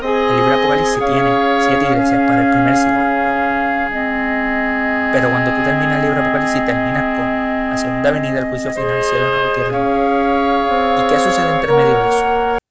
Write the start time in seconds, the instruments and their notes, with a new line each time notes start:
0.00 bassoon C4, clarinet G#4, oboe D#5, flute G#5
0.99 bassoon C#4, oboe C#5, flute F5
1.97 clarinet C#4, oboe G#4
2.93 bassoon C#3
3.89 bassoon G#3, clarinet C4, flute D#5
8.75 clarinet G#4, oboe C5
9.69 bassoon C#4, oboe C#5, flute F5
10.68 bassoon C4
11.64 bassoon A#3, clarinet A#4, flute F#5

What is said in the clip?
El libro de Apocalipsis tiene siete iglesias para el primer siglo. Pero cuando tú terminas el libro Apocalipsis, terminas con la segunda venida, el juicio final, cielo nuevo y tierra nueva. ¿Y qué sucede entre medio de eso?